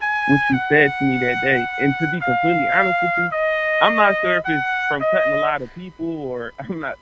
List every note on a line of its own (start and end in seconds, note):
0.00 0.53 G#5
0.53 2.19 F#5
2.20 3.31 F5
3.31 4.42 D#5
4.44 4.99 F#5
5.00 5.55 D#5